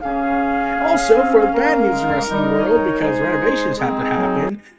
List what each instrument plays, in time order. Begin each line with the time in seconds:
0.00 bassoon C#3, clarinet C#4, oboe G#4, flute F5
0.76 bassoon C#4
1.13 bassoon C4
1.51 bassoon A#3, oboe A#4
1.89 bassoon G#3
2.25 bassoon G3, clarinet D#4, flute D#5
2.65 bassoon D#3, flute C#5
2.99 bassoon G#3, oboe G#4, flute C5
3.77 clarinet C4, oboe D#4, flute G#4
4.15 bassoon F#3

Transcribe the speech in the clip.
Also, for the bad news in wrestling world, because renovations have to happen,